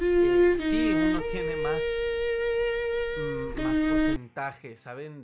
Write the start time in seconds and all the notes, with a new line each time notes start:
0.00 F4
0.59 D#4
1.18 A#4
3.57 D#4